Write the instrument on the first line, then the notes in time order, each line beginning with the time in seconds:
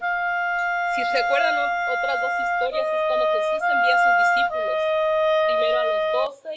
clarinet
0.00 F5
2.71 D#5
3.60 F5
4.49 D#5